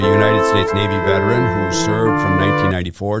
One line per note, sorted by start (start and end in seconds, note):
0.00 1.01 A3
0.00 0.65 C4
0.00 0.67 E4
0.00 0.67 A4
0.65 2.02 E4
0.65 2.37 A4
0.65 2.04 C5
1.03 1.35 G3
1.35 1.69 F3
1.70 2.03 E3
2.03 2.71 D3
2.03 2.71 F4
2.03 2.71 D5
2.37 2.71 B4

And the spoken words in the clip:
United States Navy veteran who served from 1994